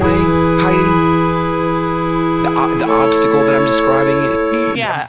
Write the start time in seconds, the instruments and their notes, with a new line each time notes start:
0.00 double bass E3, clarinet E4 G#4, violin B4
2.84 double bass A3, clarinet A4, violin C#5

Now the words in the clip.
way, Heidi? The, uh, the obstacle that I'm describing it. Yeah,